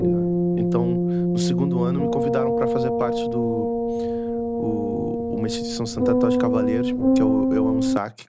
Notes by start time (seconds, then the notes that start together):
0.00 F3
1.97 A#3
5.98 B3
7.00 C4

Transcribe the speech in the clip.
ligado? Então, no segundo ano, me convidaram para fazer parte do o, uma instituição Santo Antônio de Cavaleiros, que é o, é um saque